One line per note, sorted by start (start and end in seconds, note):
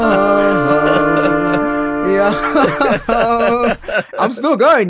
0.00 2.93 D3
0.00 2.91 D4
0.00 2.90 F4
0.00 2.90 D5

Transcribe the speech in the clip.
yo, yo. I'm still going.